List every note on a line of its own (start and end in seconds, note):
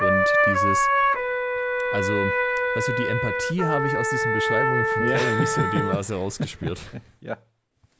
0.00 0.54 D5
0.54 1.14 C#5
1.15 3.55 B4
3.58 5.98 A4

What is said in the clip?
und dieses, also weißt du, die Empathie habe ich aus diesen Beschreibungen von ja. Training nicht so in dem Maße rausgespürt. ja.